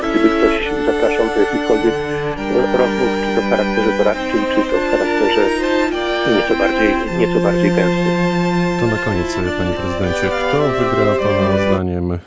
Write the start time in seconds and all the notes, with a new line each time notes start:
0.00 C#4 E4 A4 E5
0.62 D4 F#5
1.80 D3
2.36 G3 A#4 G5
3.39 B4
4.13 C4 D#4 C5
4.70 D4 F4 A5
5.03 A#4
5.33 D#4
5.47 A#5
5.58 C5 A5
5.91 A#3 D5 G5
6.47 C4 E4 C5
7.06 F3 F4 A5
8.84 F4
9.14 E4
9.43 D4 D5
9.75 C4
10.02 B3 G4 G5
10.30 F5
10.59 C4 E5
10.92 C5
11.18 G3 D5
11.49 B4
11.63 F4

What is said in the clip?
gdyby ktoś zapraszał do jakichkolwiek rozmów, czy to w charakterze doradczym, czy to w charakterze nieco bardziej, nieco bardziej gęstym. To na koniec, panie prezydencie, kto wygra pana zdaniem